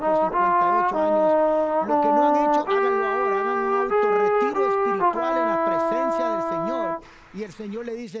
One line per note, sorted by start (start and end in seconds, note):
0.00 0.31 D#4
0.32 0.93 F4
0.93 1.87 D#4
1.87 2.65 D4
2.66 3.89 G4
3.89 4.52 G#4
4.54 4.99 G4
4.99 5.14 F4
5.14 7.02 E4